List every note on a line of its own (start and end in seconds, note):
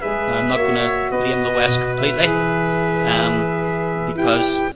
0.00 0.54 G#3
0.00 0.55 G#4
0.00 0.56 B4
0.00 1.11 E5
0.54 1.10 A#3
0.54 2.20 F#4
0.54 1.11 C#5
1.11 1.66 B3
1.11 4.72 B4
1.11 1.94 D#5
1.67 2.22 B2
1.96 4.17 E5
2.20 4.14 E3
2.20 4.15 G#4
4.14 4.70 E4
4.14 4.70 G4
4.14 4.72 G5